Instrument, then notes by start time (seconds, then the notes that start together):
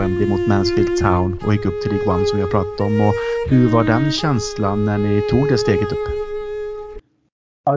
viola
0.00 F4
1.40 G#4
2.79 A#4
3.50 D#4
4.17 G#4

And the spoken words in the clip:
Wembley mot Mansfield Town och gick upp till League One som vi har pratat om. Och hur var den känslan när ni tog det steget upp? Ja,